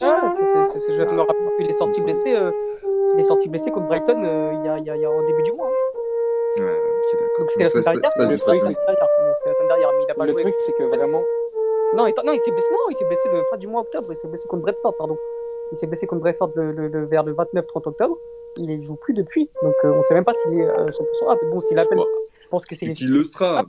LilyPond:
\new Staff \with { instrumentName = "horn" } { \time 4/4 \tempo 4 = 86 f'8 g'8 gis'2. | g'4 dis'2 ais'4 | c''8 ais'2. dis''8 | c''8 d''4 c''4 ais'4.~ |
ais'8 a'4 ais'4 c''4 ais'8~ | ais'1~ | ais'1 | c''4 ais'8 a'8 ais'4 a'4 | }